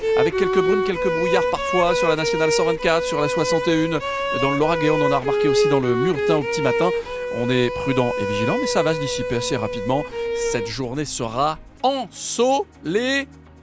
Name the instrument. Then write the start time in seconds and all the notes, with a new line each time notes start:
violin
0.00 A4
0.31 F#4
0.93 B4
1.56 C#5
1.85 B4
2.16 A#4
2.78 B4
4.00 C#5
4.60 B4
5.23 G#4
5.82 F#4
6.15 G#4
6.41 A#4
7.04 B4
10.10 A#4